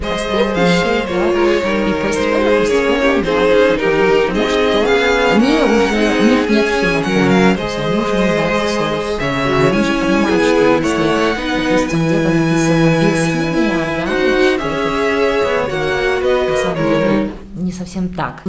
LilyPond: <<
  \new Staff \with { instrumentName = "violin" } { \time 4/4 \tempo 4 = 111 dis''4 f''4 cis''2 | c''4 cis''4 c''4 ais'4 | dis''4 f''4 fis''2 | gis''4 fis''8 f''8 dis''2~ |
dis''4 e''4 gis''2 | fis''2 gis''2~ | gis''2 fis''4 e''4~ | e''4 fis''4 dis''4 cis''4 | }
  \new Staff \with { instrumentName = "violin" } { \time 4/4 c''2~ c''8 ais'16 gis'16 ais'4~ | ais'8 gis'4 g'8 gis'4 g'4 | gis'2 ais'4 gis'4~ | gis'4 ais'4 c''2~ |
c''4 cis''2 gis'4 | cis''4 b'2.~ | b'2 c''4 cis''4~ | cis''2 b'4 ais'4 | }
  \new Staff \with { instrumentName = "viola" } { \time 4/4 gis'2 f'4 dis'4~ | dis'4 cis'4 dis'2~ | dis'4 cis'2 dis'4 | cis'2 gis'2~ |
gis'4. fis'8 e'2~ | e'4 dis'4 e'2~ | e'2 fis'4 gis'4~ | gis'4 fis'2 e'8 dis'8 | }
  \new Staff \with { instrumentName = "cello" } { \time 4/4 gis8 g8 f8 gis8 ais8 gis8 g8 dis8 | gis4 ais4 c'8 cis'8 dis'4 | c'4 b4 ais4 c'4 | cis'4 fis4 gis2~ |
gis4 cis4 cis'4 b4 | a4 b4 e2~ | e4 e'4 dis'4 cis'4~ | cis'8 b8 ais4 b8 ais8 gis8 g8 | }
>>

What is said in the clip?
простых вещей, да, и постепенно-постепенно я вот подвожу их к тому, что они уже, у них нет химофобии, то есть они уже не боятся слова химия, они уже понимают, что если, допустим, где-то написано без химии, органик, что это как бы на самом деле не совсем так.